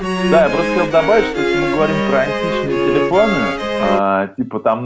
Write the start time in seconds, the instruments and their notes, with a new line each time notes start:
0.00 cello F#3, viola F#4, violin C#5 A#5
0.19 viola F4
0.44 cello G#3, viola D#4, violin C5 G#5
0.89 cello A#3, viola C#4, violin A#4 F#5
1.12 cello C4, viola D#4
1.33 cello C#4, viola F4, violin G#4 F5
1.55 violin C#5
1.77 cello G3, viola A#4, violin D#5
2.22 cello G#3, viola G#4, violin C5
2.49 viola F#4
2.66 cello C#3, viola F4, violin G#4 C#5
3.12 cello C#4, viola G#4, violin C#5 F5
3.57 cello G#3, violin C5 D#5
3.82 viola F#4